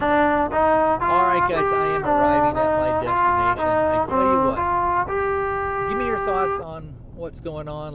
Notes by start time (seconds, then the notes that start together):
0.00 D4
0.52 D#4
1.00 F4
1.56 G4
2.04 D4
2.54 D#4
3.05 F4
3.57 D#4
4.10 C4
4.56 F4
5.08 G4